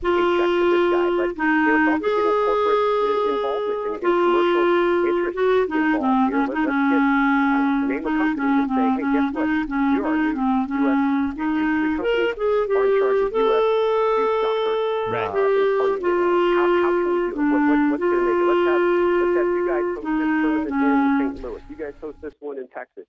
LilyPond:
\new Staff \with { instrumentName = "clarinet" } { \time 4/4 \tempo 4 = 90 f'2 dis'4 gis'4~ | gis'2 f'2 | fis'8 dis'8 c'8 cis'16 dis'16 cis'2 | dis'8 cis'8 c'8 cis'8 dis'8 cis'8 dis'8 c'8 |
cis'4 dis'4 ais'8 gis'8 g'4 | a'2. g'4 | f'2 d'4 f'4~ | f'2 dis'4 cis'4 | }